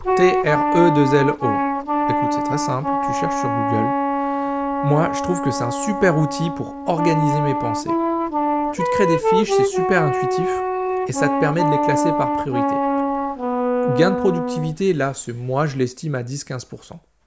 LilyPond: \new Staff \with { instrumentName = "saxophone" } { \time 4/4 \tempo 4 = 130 fis'4 d'2 cis'4 | d'2 cis'2~ | cis'1~ | cis'2. d'4~ |
d'4 e'4 d'4 b'4 | a'8 g'8 fis'2. | cis'4 d'2 cis'4~ | cis'4 b2. | }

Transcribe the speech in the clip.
T-R-E-2-L-O. Écoute, c'est très simple, tu cherches sur Google. Moi, je trouve que c'est un super outil pour organiser mes pensées. Tu te crées des fiches, c'est super intuitif, et ça te permet de les classer par priorité. Gain de productivité, là, c'est moi, je l'estime à 10-15%.